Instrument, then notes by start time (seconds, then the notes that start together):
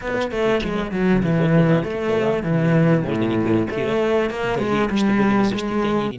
cello
0.01 B3
0.31 A3
0.63 G#3
0.91 F#3
1.22 E3
1.83 A3
2.43 E3
3.06 A2
3.70 A3
4.30 A#3
4.58 G#3
4.90 G3
5.52 G#3